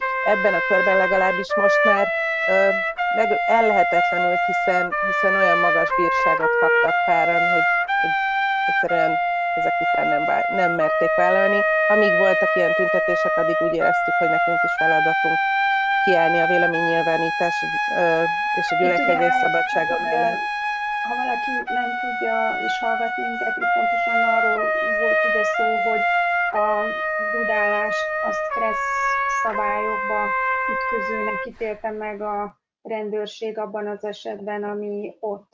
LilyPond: \new Staff \with { instrumentName = "trumpet" } { \time 4/4 \tempo 4 = 61 c''4. d''8 e''4 f''4~ | f''4 d''4 c''8 ais'8 f''4 | g''4 f''2 dis''4~ | dis''2 f''4 g''4~ |
g''4 gis''2 f''8 fis''8 | gis''2 fis''2 | f''4 dis''4 f''4 dis''4~ | dis''4 cis''4 c''2 | }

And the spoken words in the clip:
ebben a körben legalábbis most már ö, meg ellehetetlenült, hiszen, hiszen olyan magas bírságot kaptak páran, hogy, hogy egyszerűen ezek után nem, nem merték vállalni. Amíg voltak ilyen tüntetések, addig úgy éreztük, hogy nekünk is feladatunk kiállni a véleménynyilvánítás és a gyülekezés szabadsága mellett. Ha valaki nem tudja és hallgat minket, itt pontosan arról volt ugye szó, hogy a dudálást azt kressz szabályokba ütközőnek ítélte meg a rendőrség abban az esetben, ami ott